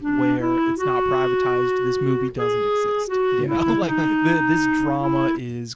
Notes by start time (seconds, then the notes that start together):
0.00 D4
0.38 E4
0.76 F#4
2.36 G#4
3.07 F#4
3.45 E4
3.85 D#4
4.99 E4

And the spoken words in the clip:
where it's not privatized, this movie doesn't exist. You know, like the this drama is